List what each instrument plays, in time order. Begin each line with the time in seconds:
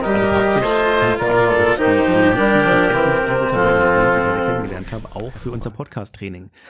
0.00 bassoon G3, cello G4, oboe A#4, clarinet D#5
0.60 bassoon A3, cello F4, oboe C5
1.18 bassoon A#3, oboe A#4, clarinet D5
1.49 oboe A4
1.76 bassoon D#3, cello D#4, oboe G4, clarinet C5
2.06 bassoon F3
2.33 bassoon G3, cello D4, clarinet A#4
2.64 bassoon F3
2.92 bassoon E3, cello C4
3.23 bassoon C3
3.52 bassoon F3, oboe F4, clarinet A4